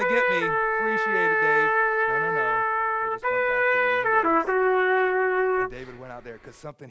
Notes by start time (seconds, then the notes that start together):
0.00 B4
0.41 A4
3.23 B4
4.04 A4
4.23 E4
4.47 F#4